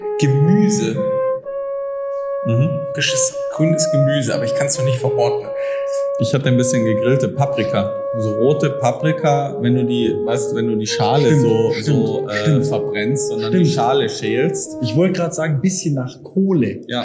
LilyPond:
\new Staff \with { instrumentName = "horn" } { \time 4/4 \tempo 4 = 127 gis'2 c''4 cis''4~ | cis''2~ cis''8 c''8 cis''8 dis''8~ | dis''4 cis''4 c''8 gis'4 cis''8~ | cis''4. c''2 cis''8~ |
cis''2. c''8 ais'8 | gis'2. ais'4~ | ais'4 gis'8 g'8 gis'2~ | gis'2 g'4 dis'4 | }